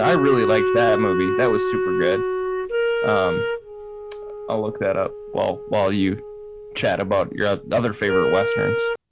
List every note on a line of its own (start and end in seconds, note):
0.00 2.69 F#4
2.69 3.58 A#4
3.58 8.06 G#4
8.06 8.96 A#4